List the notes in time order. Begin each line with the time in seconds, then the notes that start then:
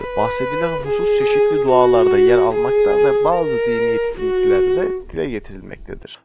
0.00 B4
0.84 G#4
1.67 F#4
2.51 G#4
3.31 A#4
4.17 F#4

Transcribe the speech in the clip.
Bahsedilen husus çeşitli dualarda yer almakta ve bazı dini etkinliklerde dile getirilmektedir.